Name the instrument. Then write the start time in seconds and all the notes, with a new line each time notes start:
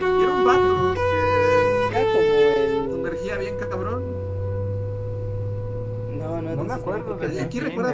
violin
0.00 F#4
0.95 B4
1.93 A4
2.86 B4